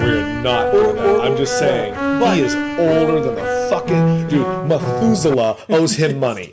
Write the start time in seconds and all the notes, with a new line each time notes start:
0.00 D4
0.48 B3
0.96 A#3
1.45 B3
1.94 C#4
2.39 D4
2.90 A#3
3.39 B3
3.87 E3
4.35 F#3
4.83 B2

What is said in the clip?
We're not Or- doing that. or- I'm just no, no, saying but- he is older than the fucking dude. Methuselah owes him money.